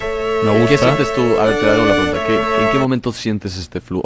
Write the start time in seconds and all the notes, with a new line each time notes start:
0.00 A3 A4 C#5 E5
1.42 D4 D5 F#5
2.12 A3 C#5 E5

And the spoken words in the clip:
Me gusta. ¿Qué sientes tú? A ver, te hago la pregunta. ¿Qué, ¿En qué momento sientes este flujo?